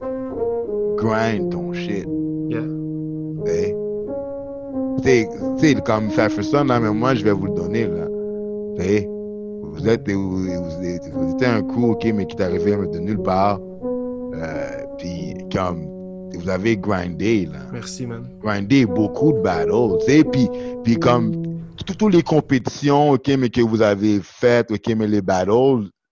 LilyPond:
\new Staff \with { instrumentName = "tuba" } { \time 4/4 \tempo 4 = 89 c'8 ais8 gis4 f4 dis4~ | dis4 gis4 cis'4 c'8 ais8 | c'8 cis'8 dis'4 dis4 gis4~ | gis2~ gis8 cis4 cis'8~ |
cis'8 c'4 ais4 gis4 fis8~ | fis8 b4 cis'4 fis4.~ | fis1 | b8 a8 gis8 a8 b4 e4 | }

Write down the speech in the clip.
grind ton shit. Yeah. Tu sais, tu sais, comme Jefferson, là, mais moi, je vais vous le donner, là. Tu vous êtes, vous, vous êtes, vous êtes un coup, OK, mais qui est arrivé de nulle part. Euh, puis, comme, vous avez grindé, là. Merci, man. Grindé beaucoup de battles, tu sais, puis, puis comme, tout- toutes les compétitions, OK, mais que vous avez faites, OK, mais les battles,